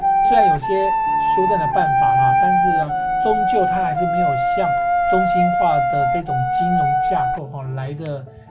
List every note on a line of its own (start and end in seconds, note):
0.00 0.57 G5
0.61 1.71 A5
1.71 2.85 G5
2.86 3.95 F#5
3.95 6.21 F5
6.24 7.37 F#5